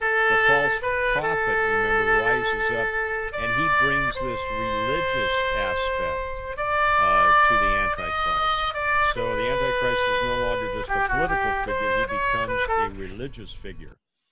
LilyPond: \new Staff \with { instrumentName = "oboe" } { \time 4/4 \tempo 4 = 149 a'2 b'4 a'4~ | a'1~ | a'16 d''2 c''4.~ c''16~ | c''1~ |
c''16 d''2.~ d''8 dis''16~ | dis''4.~ dis''16 d''4 b'4~ b'16~ | b'2. g'8 fis'8 | g'4 c''4 cis''4 b'8 a'8 | }